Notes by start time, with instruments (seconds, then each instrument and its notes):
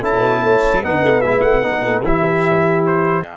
0.00 tuba C#4, trombone E4, horn A4, trumpet A5
0.42 tuba A3, horn C#5
0.81 tuba B3, trombone D#4, horn B4, trumpet F#5
1.02 tuba A3
1.21 tuba G#3, trombone E4, trumpet E5
1.41 tuba A3, trumpet F#5
1.62 tuba B3, trombone D#4
1.84 horn A4
2.03 tuba E3, trombone E4, horn G4, trumpet E5
2.85 trumpet C5